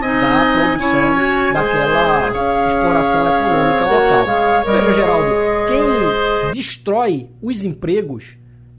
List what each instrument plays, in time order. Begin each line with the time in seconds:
0.00 bassoon C4, clarinet D#4, oboe D#5, flute G#5
0.77 bassoon C#4, clarinet E4, oboe C#5
1.15 clarinet F#4
1.54 bassoon G#3, clarinet G#4, oboe C5
2.33 bassoon C#4, oboe C#5, flute F5
3.48 bassoon C4
3.83 bassoon A#3, clarinet F#4, flute F#5
4.25 bassoon G#3, clarinet G#4, flute F5
4.64 bassoon G3, clarinet A#4, flute D#5
4.97 bassoon G#3, clarinet G#4
5.79 oboe C5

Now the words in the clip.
da produção daquela exploração econômica local. Veja, Geraldo, quem destrói os empregos